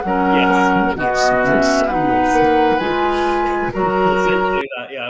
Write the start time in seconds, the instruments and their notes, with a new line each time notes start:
0.00 bassoon F#3, clarinet C#4, oboe A#4, flute F#5
0.94 bassoon B2, clarinet B3, oboe F#4, flute D#5
1.41 clarinet C#4, flute E5
1.87 clarinet D#4, oboe B4, flute F#5
2.32 bassoon A#3
2.78 bassoon G#3, clarinet F4, flute G#5
3.72 bassoon F#3, clarinet F#4, oboe A#4, flute A#5